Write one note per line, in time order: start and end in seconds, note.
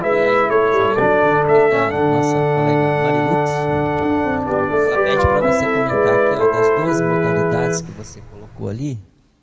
0.00 0.49 G#3
0.00 0.96 E4
0.00 0.50 B4
0.00 0.50 E5
0.49 0.72 A3
0.49 4.46 A4
0.49 0.95 C#5
0.72 0.96 G3
0.95 1.23 F#3
0.95 1.70 D4
0.95 1.43 D5
1.23 1.47 D3
1.47 1.94 A3
1.47 1.90 E5
1.70 1.90 C#4
1.90 3.98 D3
1.90 4.90 D4
1.90 4.42 F#5
4.01 4.24 D4
4.24 4.46 C4
4.46 4.70 B3
4.46 4.69 G4
4.46 5.41 D5
4.69 4.95 A3
4.69 4.93 A4
4.94 5.41 G3
4.94 5.16 G4
4.94 5.63 B4
5.16 5.40 F4
5.41 5.89 C4
5.41 7.83 E4
5.41 5.88 E5
5.63 5.87 A4
5.88 6.38 G#3
5.88 6.37 B4
5.88 6.36 D5
6.37 6.85 A3
6.37 6.85 A4
6.37 6.86 C5
6.85 7.81 E3
6.85 7.82 G#4
6.85 7.82 B4